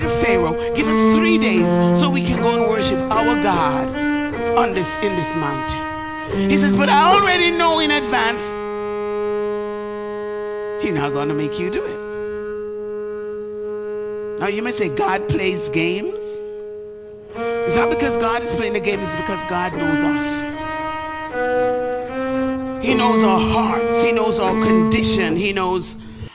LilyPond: \new Staff \with { instrumentName = "double bass" } { \time 4/4 \tempo 4 = 76 ais4 a4 f4 ais8 c'8 | d'8 c'8 d'8 ais8 dis'2 | g4 gis2.~ | gis1~ |
gis1~ | gis2 ais2 | dis'4 d'4 dis'4 b4 | c'4 a4 ais4 a4 | }